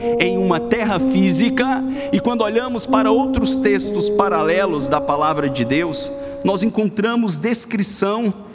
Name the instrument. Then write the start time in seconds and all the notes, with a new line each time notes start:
tuba
0.00 A#3
0.97 C4
1.91 C#4
2.87 C4
3.83 G#3
4.79 C#4